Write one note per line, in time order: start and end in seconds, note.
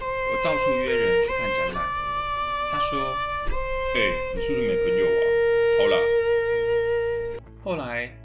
0.00 0.87 C5
0.87 1.28 A#4
1.28 1.72 C5
1.74 3.47 D5
3.51 4.36 C5
4.36 7.39 A#4